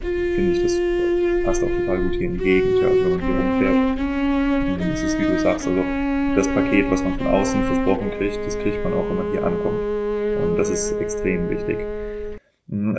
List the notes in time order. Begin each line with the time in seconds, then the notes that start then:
0.02 F4
2.39 F#4
3.19 C4
3.97 C#4
4.79 D#4
5.60 C#4
7.18 C4
7.99 G#3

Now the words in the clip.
finde ich, das passt auch total gut hier in die Gegend. Ja. Also wenn man hier mhm. rumfährt, hm, das ist wie du sagst, also das Paket, was man von außen versprochen kriegt, das kriegt man auch, wenn man hier ankommt. Und das ist extrem wichtig. Hm,